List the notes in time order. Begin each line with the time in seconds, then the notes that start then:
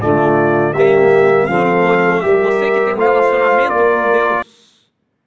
0.00 D3 A3 F4 D5
0.73 G3 A#3 G4 E5
1.46 F3 C4 A4 F5
2.21 G3 G4 A#4 E5
2.94 A3 F4 C5 F5
3.68 A#3 A#4 D5